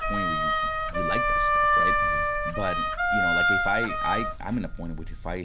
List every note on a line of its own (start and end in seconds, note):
0.00 0.92 D#5
0.93 2.53 D5
2.53 2.96 D#5
2.96 3.87 F5
3.87 4.33 D#5